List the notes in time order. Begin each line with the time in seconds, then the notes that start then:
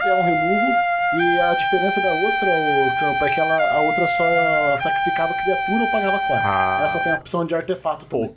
0.00 F5
1.18 G5
3.59 F5
4.79 G5